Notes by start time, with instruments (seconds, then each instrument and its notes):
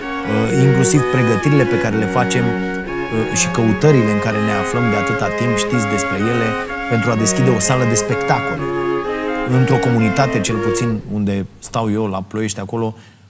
0.00 cello A#3, viola C#4 C#5, trumpet F#5
0.24 viola B4
0.47 cello F#3, viola F#4 A#4
0.93 cello B3, viola D#5, trumpet G#5
1.39 cello C#4, viola F4 C#5
1.65 viola B4
1.88 cello F#3, viola C#4 A#4, trumpet F#5
2.86 cello C#3, viola F4 C#5, trumpet G#5
3.09 cello D#3, viola F#4
3.34 cello F3, viola G#4
3.55 cello F#3
3.81 cello G#3, viola C5, trumpet D#5
4.28 cello C4, viola D#5, trumpet G#5
4.50 trumpet F#5
4.72 cello C#4, viola C#5, trumpet F5
5.22 cello G#3, viola C5, trumpet D#5
5.69 cello C#4, viola C#5, trumpet F5
6.18 cello C4, viola D#5, trumpet F#5
6.66 cello C#4, viola C#5, trumpet F5
7.13 cello F#3, viola A#4, trumpet D#5
7.61 cello G#3, viola G#4 C5
8.09 cello C#3, viola C#5, trumpet F5
8.57 viola F4 G#4, trumpet C#5
9.04 cello C4, viola D#4, trumpet D#5
9.27 trumpet F5
9.50 cello A#3, viola C#4 A#4, trumpet F#5
9.98 cello A3, viola C4 C5, trumpet F5
10.22 trumpet D#5
10.46 cello A#3, viola F4 A#4, trumpet C#5